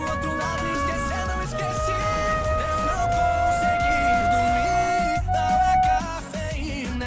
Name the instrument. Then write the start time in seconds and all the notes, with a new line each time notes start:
flute
0.00 C#5
1.50 D#5
2.96 F5
5.24 F#5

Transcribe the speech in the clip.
outro lado e esquecer, não esqueci. Eu não consegui dormir, não é cafeína,